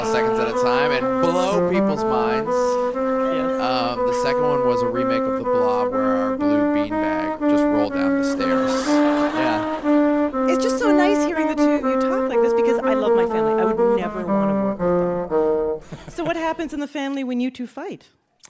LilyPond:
\new Staff \with { instrumentName = "bassoon" } { \time 4/4 \tempo 4 = 122 a4 b4 c'4 f8 g8 | a4 b4 c'2 | b2 c'4 b4 | c'4 d'4 dis'4 d'4 |
cis'4 c'4 d'4 dis'4 | d'4 c'4 d'4 dis'8 d'8 | c'4 ais4 c'8 ais8 a4 | ais8 gis8 g4 f4 dis4 | }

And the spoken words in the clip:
of seconds at a time and blow people's minds. Yes. Um, the second one was a remake of The Blob, where our blue beanbag just rolled down the stairs. Yeah. It's just so nice hearing the two of you talk like this because I love my family. I would never want to work with them. so, what happens in the family when you two fight?